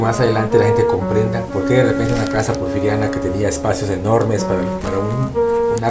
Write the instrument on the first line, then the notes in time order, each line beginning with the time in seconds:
bassoon
0.00 G#3
0.49 A#3
0.98 F#3
1.47 C#4
2.42 C#3
4.36 F#3
4.81 G#3
5.33 A#3